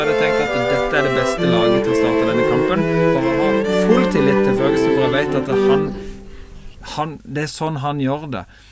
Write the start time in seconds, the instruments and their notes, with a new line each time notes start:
0.00 cello A3, viola A4, horn C5, violin F5
0.45 cello B3, viola G4, horn D5
0.91 cello C4, horn C5, violin E5
1.14 horn B4
1.37 cello F3, viola F4, horn A4, violin D5
1.64 cello G3
1.84 cello A3, viola E4, violin C5
2.29 cello D#3, viola F#4
2.72 cello E3, viola E4, horn G#4, violin B4
3.19 cello A3, horn A4, violin C5
3.42 cello G3
3.64 cello F#3, viola D4, violin D5
3.89 violin C5
4.11 cello G3, horn G4, violin B4
4.55 cello C3, viola E4, violin A4
5.01 cello D3, viola D4, horn F#4
5.25 viola C4
5.47 cello G3, viola B3, violin G4, horn G4